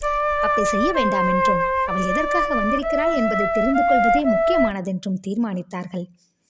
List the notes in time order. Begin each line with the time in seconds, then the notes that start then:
0.01 D5
0.94 C5
1.86 D5
2.81 E5
3.73 F5
4.23 E5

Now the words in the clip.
அப்படி செய்ய வேண்டாம் என்றும் அவள் எதற்காக வந்திருக்கிறாள் என்பதை தெரிந்து கொள்வதே முக்கியமானதென்றும் தீர்மானித்தார்கள்.